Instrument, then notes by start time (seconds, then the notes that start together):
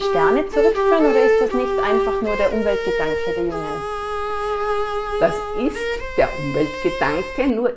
viola
0.00 G4
0.52 A4
0.75 G4
0.99 A4
1.50 G4
2.26 C5
2.51 A#4
3.50 G#4
5.75 A#4
6.00 C5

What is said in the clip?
Sterne zurückführen oder ist das nicht einfach nur der Umweltgedanke der Jungen? Das ist der Umweltgedanke, nur